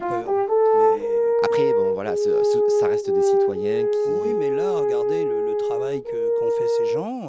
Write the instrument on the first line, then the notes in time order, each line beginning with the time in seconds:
horn
0.00 F4
0.26 G4
0.48 A4
1.00 A#4
2.03 G#4
3.03 G4
3.52 G#4
6.05 A#4